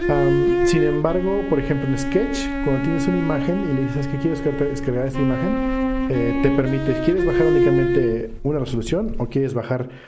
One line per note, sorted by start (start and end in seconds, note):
0.00 1.02 F4
1.06 5.12 C#4
5.12 6.12 C4
6.12 6.63 C#4
6.64 7.15 D#4
7.17 8.19 F4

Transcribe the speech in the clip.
sin embargo, por ejemplo, en Sketch, cuando tienes una imagen y le dices que quiero descargar, esta imagen, eh, te permite, ¿quieres bajar únicamente una resolución o quieres bajar